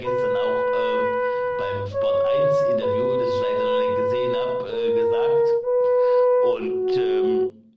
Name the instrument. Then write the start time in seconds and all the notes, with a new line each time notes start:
horn
0.03 B4
1.90 C#5
2.81 B4
4.69 A#4
5.63 B4
6.59 F#4